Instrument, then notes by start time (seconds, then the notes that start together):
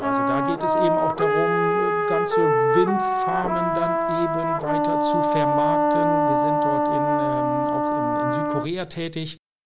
trombone
0.00 C#4
0.58 D#4
1.18 G#4
2.30 A4
2.87 F#4
3.46 E4
4.62 D4